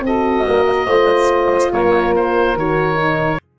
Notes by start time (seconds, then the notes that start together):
0.00 C4 A4 D#5
0.07 F#4
0.46 A#3 A#4
0.87 A3 F4 C5
1.71 A#3 A#4 C#5
2.15 C5
2.54 D#3 F#4 C#5
2.94 D#4